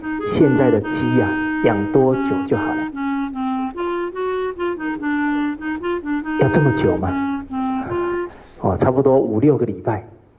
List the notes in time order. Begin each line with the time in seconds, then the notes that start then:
0.00 D#4
0.19 G#4
0.37 D4
0.81 D#4
2.08 C#4
2.48 D#4
2.92 C#4
3.31 C4
3.74 F4
4.12 F#4
4.56 F4
4.76 D#4
4.99 D4
5.57 D#4
5.80 F4
6.01 D4
6.21 D#4
7.01 C#4
7.48 C4
7.86 F4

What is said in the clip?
现在的鸡呀，养多久就好了？要这么久吗？哦，差不多五六个礼拜。